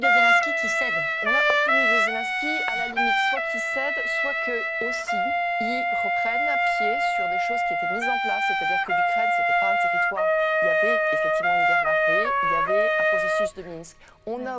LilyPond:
\new Staff \with { instrumentName = "trumpet" } { \time 4/4 \tempo 4 = 142 f''4 e''2 d''4 | e''4 fis''2 g''4 | e''1 | f''1~ |
f''2. g''4~ | g''4 f''2. | dis''2. f''4 | dis''4 cis''4 dis''2 | }